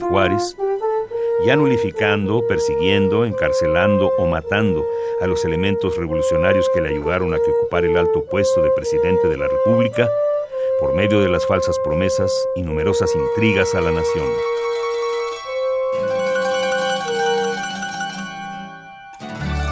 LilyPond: \new Staff \with { instrumentName = "horn" } { \time 4/4 \tempo 4 = 109 f'4 g'8 a'8 ais'4. a'8 | ais'2 c''2 | ais'2. c''4~ | c''8 ais'16 a'16 ais'4 a'4 c''4 |
ais'4 c''4 d''4 c''4~ | c''2. ais'4~ | ais'1 | c''2. ais'4 | }